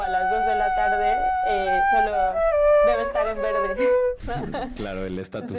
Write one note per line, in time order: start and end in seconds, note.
0.00 1.65 F#5
1.65 2.07 G5
2.10 2.31 F#5
2.32 2.51 E5
2.51 2.92 D5
2.92 3.13 C#5
3.14 3.24 D5
3.24 3.34 E5
3.34 3.76 C#5
3.76 4.17 B4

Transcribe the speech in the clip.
a las 2 de la tarde, eh, solo debe estar en verde. claro, el estatus.